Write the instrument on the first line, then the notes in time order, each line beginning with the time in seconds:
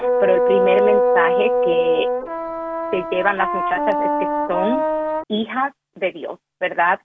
trombone
0.00 B3
2.25 E4
3.37 F4
3.75 D4
4.52 D#4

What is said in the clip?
pero el primer mensaje que se llevan las muchachas es que son hijas de Dios, ¿verdad?